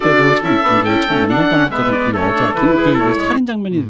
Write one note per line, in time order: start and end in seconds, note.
0.00 0.42 D4
0.00 0.42 F#4
0.00 1.70 A4
0.00 0.42 D5
0.42 0.63 C#4
0.42 0.63 E4
0.42 0.84 E5
0.63 0.84 B3
0.63 0.87 D4
0.84 1.06 C#4
0.84 1.07 E4
0.84 1.27 G5
1.07 1.28 A3
1.07 1.27 C#4
1.27 1.49 D4
1.27 1.69 D4
1.27 1.70 F#5
1.51 1.71 C#4
1.69 2.11 G#3
1.69 2.13 B3
1.69 2.12 B4
1.69 1.91 E5
1.92 2.13 D5
2.12 2.53 A3
2.12 2.34 C#4
2.12 2.76 A4
2.12 2.54 C#5
2.34 2.55 D4
2.53 2.95 E3
2.53 3.38 E4
2.53 2.97 B4
2.77 2.93 G#4
2.93 3.17 A3
2.93 3.14 A4
2.93 3.38 C#5
3.17 3.38 G#3
3.17 3.38 C#5